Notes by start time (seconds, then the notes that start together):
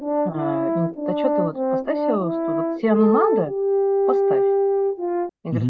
0.00 D4
0.31 E4
0.95 D4
1.53 C4
1.87 D4
2.18 E4
2.83 A4
3.46 G4
4.97 F4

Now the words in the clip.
А, что ты вот поставь себе, вот тебе оно надо, поставь. Я говорю, mm-hmm.